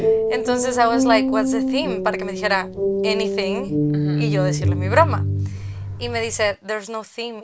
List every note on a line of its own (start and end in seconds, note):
0.00 0.45 A3
0.45 0.91 B3
0.91 1.83 C4
1.83 2.75 F#3
2.76 3.68 G3
3.68 4.60 D3
4.61 5.53 G2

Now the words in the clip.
Entonces, I was like, what's the theme? Para que me dijera anything y yo decirle mi broma. Y me dice, there's no theme.